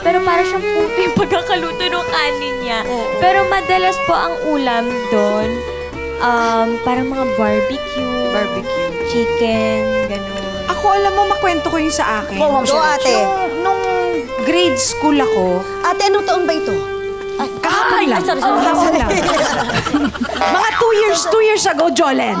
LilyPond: \new Staff \with { instrumentName = "violin" } { \time 4/4 \tempo 4 = 101 fis'4 gis'8 ais'8 b'2~ | b'4 c''4 cis''4 b'4~ | b'2 ais'2 | c''4 d''4. c''8 ais'4 |
c''4 d''2.~ | d''4 c''4. ais'4. | c''4 ais'8 a'8 g'2~ | g'2 fis'4 d'4 | }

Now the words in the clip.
Pero para siyang puto yung pagkakaluto ng kanin niya. Pero madalas po ang ulam doon, um, parang mga barbecue, Barbecue. chicken, ganun. Ako, alam mo, makwento ko yung sa akin. Go, Ma'am Go, Shirley. ate. Nung, nung grade school ako, Ate, anong taon ba ito? Kahapon lang. sorry, sorry. Kahapon lang. Mga two years, two years ago, Jolens.